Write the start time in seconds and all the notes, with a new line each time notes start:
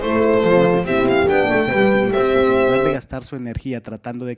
0.00 A3 E4 A4 C5
0.43 F3 F4
0.84 C4 E4 G4 E5
1.08 F5
1.27 B3 D4 G5
1.49 A3 A4
1.68 G3 G4 B4
2.12 C4 C5 E5